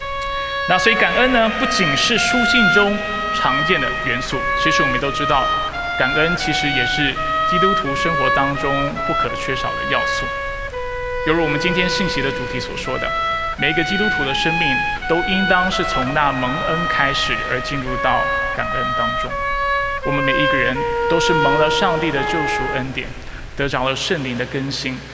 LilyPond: \new Staff \with { instrumentName = "oboe" } { \time 4/4 \tempo 4 = 84 cis''2 dis''4 f''4 | dis''2 cis''4 dis''4 | f''4 fis''4 dis''4 cis''4 | dis''8 e''8 cis''2 b'4~ |
b'2 e''4 fis''4 | gis''4 fis''4 e''8 dis''4.~ | dis''4 cis''4 dis''4 cis''4 | c''4 ais'2 gis'4 | }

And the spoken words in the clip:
那所以感恩呢，不仅是书信中常见的元素，其实我们都知道，感恩其实也是基督徒生活当中不可缺少的要素。犹如我们今天信息的主题所说的，每一个基督徒的生命都应当是从那蒙恩开始，而进入到感恩当中。我们每一个人都是蒙了上帝的救赎恩典，得着了圣灵的更新，